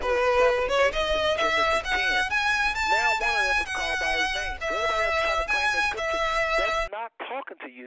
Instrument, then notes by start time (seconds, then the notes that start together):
violin
0.01 B4
0.68 C#5
0.92 D#5
1.37 E5
1.84 F#5
2.29 G#5
2.74 A5
3.20 G#5
3.65 F#5
4.60 E5
5.47 G#5
5.97 E5